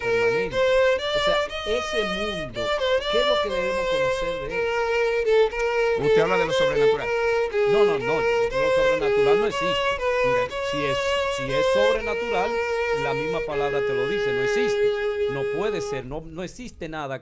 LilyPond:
\new Staff \with { instrumentName = "violin" } { \time 4/4 \tempo 4 = 120 ais'4 c''4 d''4 dis''4~ | dis''4 d''8 c''8 d''4 c''4~ | c''4 ais'4. a'8 ais'4 | a'8 ais'8 c''8 a'8 ais'4 gis'4 |
ais'4 c''4 gis'4 cis''4 | b'4 cis''2 c''4 | ais'2. gis'4~ | gis'1 | }